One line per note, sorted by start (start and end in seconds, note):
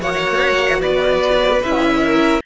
0.00 0.81 A#3
0.00 1.61 F#4
0.00 0.80 C#5
0.00 0.81 F#5
0.81 1.61 B3
0.81 2.01 B4
0.81 1.62 D5
1.62 2.41 C#4
1.62 2.41 E4
1.62 2.41 E5
2.05 2.41 A#4